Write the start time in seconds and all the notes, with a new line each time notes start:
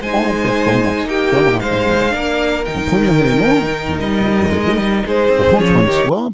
0.00 G#3 D#4 C5 G#5
1.05 A#3 G4 G5
1.59 G#3 C5 F5
2.10 A#3 D4 A#4
2.64 D#3 D#4 G5
3.99 G3 D#5
4.50 G#3
4.76 G3
5.06 G#3 G#4 C5
5.28 C4
5.58 F3 C#4 C#5
5.83 D#3 D#4 G4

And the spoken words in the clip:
en performance, comme Raphaël Nadal. Donc, premier élément euh, de réponse, pour prendre soin de soi,